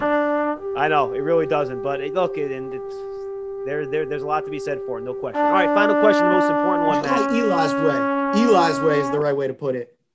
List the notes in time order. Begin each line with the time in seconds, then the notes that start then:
0.00 D4
0.57 G4
5.33 D4
7.05 C#4